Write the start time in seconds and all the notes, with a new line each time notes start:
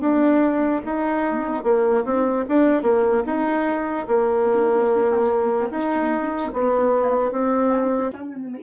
0.00 D4
0.85 D#4
1.63 A#3
2.05 C4
2.48 D4
2.82 A#3
3.25 D#4
4.07 A#3
5.70 D#4
6.53 B3
7.31 C4